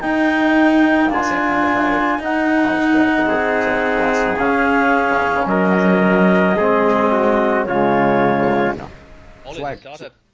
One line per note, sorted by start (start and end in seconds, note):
0.00 1.10 D#4
0.00 3.26 A#4
0.00 1.09 G5
1.10 2.18 D4
1.10 2.20 F4
1.10 2.21 G#5
2.18 3.26 D#4
2.18 4.37 D#4
2.18 4.38 F#5
3.26 4.35 C4
3.26 5.45 G#4
4.37 6.56 C#4
4.37 5.46 C#4
4.37 5.47 F5
5.46 6.55 F#3
5.46 6.56 A#4
5.46 7.64 D#5
6.56 7.67 G#3
6.56 7.68 C4
6.56 7.10 G#4
7.12 7.66 F#4
7.64 8.76 C#3
7.64 8.78 G#3
7.64 8.77 F4
7.64 8.73 C#5